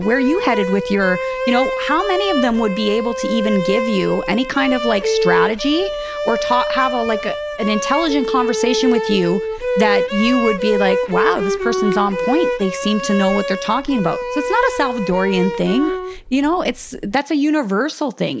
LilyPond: \new Staff \with { instrumentName = "violin" } { \time 4/4 \tempo 4 = 119 b'2 c''2 | d''4 c''2.~ | c''4 d''4 a'4 d''4~ | d''2. cis''4 |
a'2. b'4 | cis''4 b'4 a'8 g'8 fis'4 | b'4 cis''2~ cis''8 b'8~ | b'2 ais'4 fis'4 | }